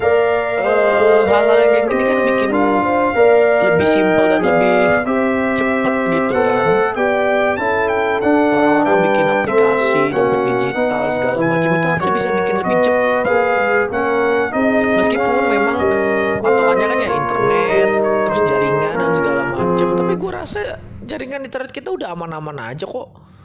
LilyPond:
<<
  \new Staff \with { instrumentName = "trumpet" } { \time 4/4 \tempo 4 = 95 f''2. dis''4 | f''2 g''4 f''4 | e''2 fis''4 g''4 | a''8 g''8 fis''4 g''4 e''4 |
fis''2 gis''4 cis''4 | dis''4 f''4 fis''4 dis''4 | f''4 dis''4 f''8 dis''8 cis''4 | dis''8 cis''8 c''4 ais'4 gis'4 | }
  \new Staff \with { instrumentName = "horn" } { \time 4/4 d''4 dis''4 d''4 c''4 | ais'8 c''8 d''4 dis''4 d''4 | c''2. d''4 | a'2 b'4 a'8 g'8 |
fis'4 b'2 ais'4 | b'2 ais'4 gis'4~ | gis'4 ais'4 c''4 ais'4~ | ais'4 gis'4 f'2 | }
  \new Staff \with { instrumentName = "trombone" } { \time 4/4 ais'4 c''4 ais'4 g'4 | f'4 ais'2 gis'4 | g'2 a'4 g'4 | e'4 d'2 c'4 |
cis'4 dis'4 e'4 fis'4~ | fis'4 gis'4 cis'4 dis'4 | cis'2 c'4 f'4 | dis'2 cis'4 c'4 | }
  \new Staff \with { instrumentName = "tuba" } { \time 4/4 ais4. a8 ais4 c'4 | d'4 ais4 dis'4 b4 | c'2 b8 a8 b4 | cis'4 d'4 g4 a4 |
ais4 b4 e4 fis4 | b4 ais8 gis8 ais4 c'4 | cis'4 g4 a4 ais8 gis8 | g4 gis4 ais4 f4 | }
>>